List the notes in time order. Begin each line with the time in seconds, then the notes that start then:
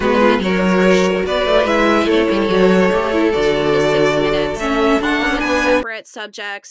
0.00 G#3 B3 F#4 B4
0.19 F4
0.39 F#3 F#4 A#4 C#5
1.25 B3 B4 D5
1.45 A3
1.65 G#3 E4 E5
2.04 A3 A4 C#5
2.30 G3
2.48 F#3 F#4
2.91 A3 G4
3.12 E4
3.32 D3 F#4 D5
4.55 A3 C#4 E5
5.00 D4 F#5
5.21 C#4
5.39 B3 B4 G#5